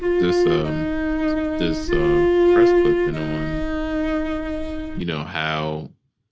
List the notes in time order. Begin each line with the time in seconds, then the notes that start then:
0.00 F4
0.62 D#4
1.88 F4
3.12 D#4